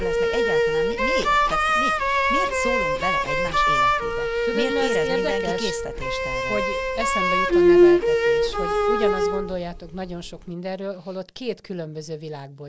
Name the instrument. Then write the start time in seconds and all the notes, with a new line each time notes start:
viola
0.00 A#4
0.98 C5
1.24 D5
1.50 D#5
1.99 C#5
2.50 C5
3.00 C#5
3.26 C5
3.52 D5
3.99 A#4
6.01 C5
7.00 C#5
7.49 F4
8.02 A#4
8.52 G#4